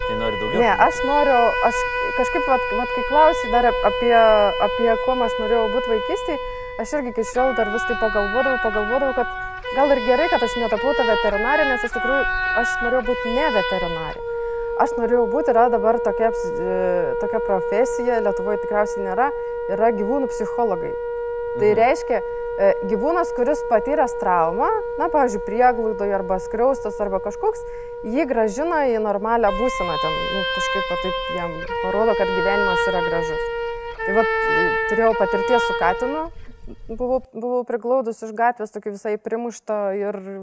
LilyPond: \new Staff \with { instrumentName = "oboe" } { \time 4/4 \tempo 4 = 53 b'1~ | b'2~ b'8 fis'4.~ | fis'8 b'4 ais'8 gis'8 fis'4 b'8~ | b'8 ais'2.~ ais'8~ |
ais'1~ | ais'1~ | ais'2 c''2 | ais'2 a'4 ais'4 | }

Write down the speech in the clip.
Tai nori daugiau? Ne, šunų? aš noriu, aš kažkaip, vat, vat, kai klausai dar apie, apie kuo aš norėjau būti vaikystėje, aš irgi iki šiol dar vis tai pagalvodavau, pagalvodavau, kad gal ir gerai, kad aš netapau tą veterinarę, nes iš tikrųjų aš norėjau būti ne veterinarė. Aš norėjau būti, yra dabar tokia, e, tokia profesija, Lietuvoje tikriausiai nėra, yra gyvūnų psichologai. Tai mhm. reiškia, e, gyvūnas, kuris patyręs traumą, na, pavyzdžiui, prieglaidoje arba skriaustas arba kažkoks, jį gražina į normalią būseną, ten, nu, kažkaip taip jam parodo, kad gyvenimas yra gražus. Tai va, turėjau patirties su Katinu, buvau, buvau priglaudus iš gatvės, tokį visai primuštą ir